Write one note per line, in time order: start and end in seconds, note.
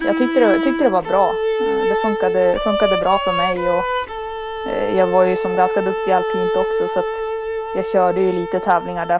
0.00 1.01 E4
1.04 2.54 A4
2.54 3.04 D5
3.04 3.55 C#5
3.56 4.07 B4
4.08 9.14 A4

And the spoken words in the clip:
jag tyckte det, tyckte det var bra. Eh, det funkade, funkade bra för mig och Eh, jag var ju som ganska duktig i alpint också så att jag körde ju lite tävlingar där